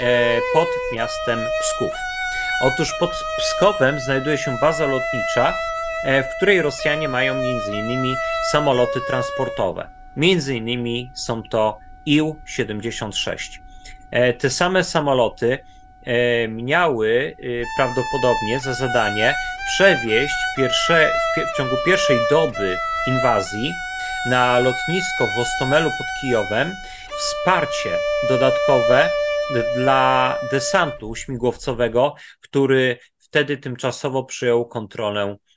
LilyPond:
\new Staff \with { instrumentName = "violin" } { \time 4/4 \tempo 4 = 62 b'4 dis''4 fis''4 dis''4 | e''2. dis''4 | e''4 cis''4 fis''2~ | fis''1~ |
fis''2~ fis''16 a''4 fis''8.~ | fis''16 g''8 fis''8 e''4 d''4 e''8.~ | e''16 fis''2.~ fis''8. | d''1 | }